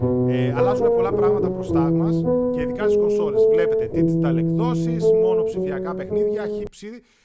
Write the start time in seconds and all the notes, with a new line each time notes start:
0.00 B2
0.56 B3
0.80 A#3
1.11 G#3
1.40 F#3
1.68 E3
2.23 B3
2.79 G#3
3.33 A3
3.93 E3
5.00 A3
5.54 F#3
6.09 G#3